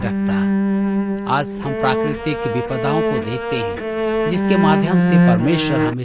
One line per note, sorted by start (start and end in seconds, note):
0.00 1.62 G3
1.64 2.15 A3
2.15 2.69 A#3
2.69 3.22 A3
3.22 3.76 A#3
3.79 4.33 A3
4.33 4.85 G3
4.85 5.39 F3
5.39 5.93 D#3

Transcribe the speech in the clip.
रखता। आज हम प्राकृतिक विपदाओं को देखते हैं, जिसके माध्यम से परमेश्वर हमें